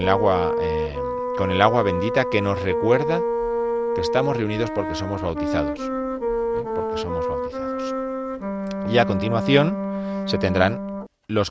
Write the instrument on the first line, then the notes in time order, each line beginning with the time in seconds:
bassoon
0.00 A#3
0.92 B3
2.67 A#3
4.44 D#4
5.33 D4
5.76 C4
6.19 A#3
6.63 A3
7.05 B3
7.51 C4
8.40 G3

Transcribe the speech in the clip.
el agua, eh, con el agua bendita que nos recuerda que estamos reunidos porque somos bautizados, porque somos bautizados. Y a continuación se tendrán los